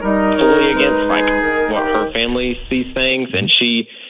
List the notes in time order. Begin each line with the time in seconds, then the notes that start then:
0.00 G3 D#4 A#4 D#5
0.36 D#3 C#5
0.73 G#3 B4
1.08 G#4
1.41 D#3 A#4
1.74 G4